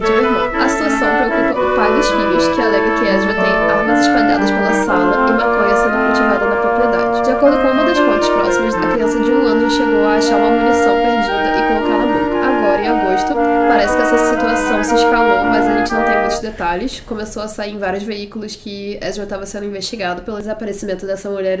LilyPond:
<<
  \new Staff \with { instrumentName = "flute" } { \time 4/4 \tempo 4 = 117 e''2 fis''8 e''8 d''4~ | d''4 cis''4. d''4 f''8~ | f''8 ais'4 c''4 d''4 dis''8~ | dis''8 d''2 dis''4 d''8~ |
d''8 c''4 ais'2~ ais'8 | f''2 g''4 ais''4 | gis''4 fis''4 f''4 dis''4 | f''8 fis''16 gis''16 f''2 dis''4 | }
  \new Staff \with { instrumentName = "oboe" } { \time 4/4 cis''8 b'8 a'2 b'4~ | b'4 a'2.~ | a'8 g'4 f'2~ f'8~ | f'2~ f'8 c''4. |
ais'4 a'8 ais'2~ ais'8~ | ais'1~ | ais'2~ ais'8 gis'8 fis'4 | b'4 ais'4. gis'8 g'4 | }
  \new Staff \with { instrumentName = "clarinet" } { \time 4/4 a'4 e'8 cis'8 d'8 e'8 fis'4 | e'2~ e'8 a4 d'8~ | d'4 dis'8 d'8 c'8 ais4 c'8~ | c'8 ais2~ ais8 a8 f'8~ |
f'4 dis'8 d'2~ d'8~ | d'2 dis'4 f'8 dis'8 | f'4 dis'4 d'4 dis'4~ | dis'2 d'4 ais4 | }
  \new Staff \with { instrumentName = "bassoon" } { \time 4/4 a8 b8 cis'8 a8 d'8 cis'8 b8 a8 | gis8 e8 a4 g8 fis8 e8 d8~ | d8 g4 a4 ais4 a8~ | a8 ais2 c'4 d'8 |
dis'8 f'8 f8 ais2~ ais8~ | ais2 dis'4 d'4~ | d'4 dis'4 ais4 b8 ais8 | gis4 ais4 ais,4 dis4 | }
>>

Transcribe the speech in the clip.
Vermont. A situação preocupa o pai dos filhos, que alega que Ezra tem armas espalhadas pela sala e maconha sendo cultivada na propriedade. De acordo com uma das fontes próximas, a criança de um ano já chegou a achar uma munição perdida e colocar na boca. Agora, em agosto, Parece que essa situação se escalou, mas a gente não tem muitos detalhes. Começou a sair em vários veículos que Ezra estava sendo investigado pelo desaparecimento dessa mulher